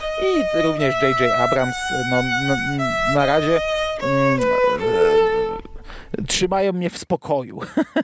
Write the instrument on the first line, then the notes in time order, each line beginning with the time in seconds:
violin
0.00 D#5
0.79 E5
1.58 F#5
2.78 E5
3.19 D#5
4.00 C#5
4.38 B4
4.79 A4